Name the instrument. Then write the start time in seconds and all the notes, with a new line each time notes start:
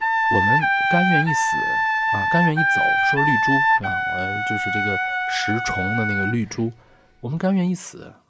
trumpet
0.00 A5
0.60 G5
1.26 A5
2.55 G5
3.16 A5
3.82 F#5